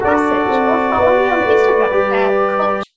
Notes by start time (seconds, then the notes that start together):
0.00 D4 F#4 A4 D5
0.48 C4
0.96 B3 B4
1.44 A3
1.90 G3 G4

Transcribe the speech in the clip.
a message or follow me on Instagram at Coach